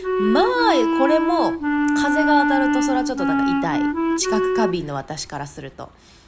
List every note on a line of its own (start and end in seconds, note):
0.00 0.52 F#4
0.54 1.58 E4
1.58 3.14 D4
3.14 3.66 C#4
3.67 3.92 D4
3.92 4.19 E4
4.21 4.73 F#4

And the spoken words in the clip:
まあこれも風が当たるとそれはちょっとなんか痛い。知覚過敏の私からすると。